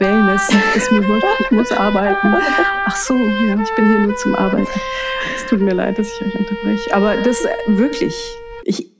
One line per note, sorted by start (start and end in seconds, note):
0.00 0.51 G4
0.51 0.76 A4
0.78 1.01 B4
1.01 1.51 C5
1.51 2.02 B4
2.03 3.05 G4
3.05 3.56 C5
3.57 4.08 A4
4.08 4.56 B4
4.56 5.57 C5
5.60 8.63 A#4